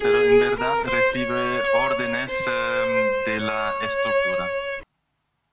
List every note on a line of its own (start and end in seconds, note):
0.00 0.56 G#4
0.56 0.85 A#4
0.85 1.13 C5
1.13 2.26 C#5
2.27 3.39 C5
3.39 4.80 C#5